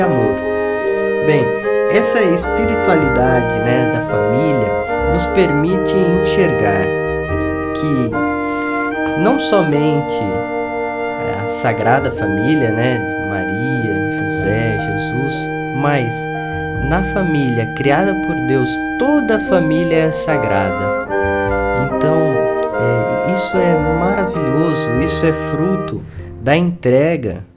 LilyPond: <<
  \new Staff \with { instrumentName = "trumpet" } { \time 4/4 \tempo 4 = 74 dis''2. f''4 | g''4 f''2 dis''4~ | dis''2 f''4 g''4 | f''2. g''4~ |
g''1~ | g''1~ | g''4 f''4 g''8 f''8 dis''4 | f''2 dis''2 | }
  \new Staff \with { instrumentName = "horn" } { \time 4/4 g'8 gis'8 ais'4 c''4 ais'4~ | ais'4 c''4 ais'8 gis'8 g'4~ | g'4 ais'2.~ | ais'1~ |
ais'1~ | ais'1 | c''2 b'4 g'4 | c''4 ais'2. | }
  \new Staff \with { instrumentName = "trombone" } { \time 4/4 dis'2 gis'4 d'4 | dis'2 d'4 ais4~ | ais4 g'4 f'4 dis'4 | d'2. dis'4~ |
dis'1~ | dis'1~ | dis'4 d'8 c'8 d'4 dis'4~ | dis'4 d'4 g'2 | }
  \new Staff \with { instrumentName = "tuba" } { \time 4/4 c'4 g4 gis8 ais8 gis8 g8 | f8 dis8 gis4 ais4 dis4~ | dis4 dis'4 d'4 dis'4 | ais2. dis'4~ |
dis'4 dis2.~ | dis2 dis'4. d'8 | c'8 ais8 gis4 g4 c'8 ais8 | gis4 ais4 dis2 | }
>>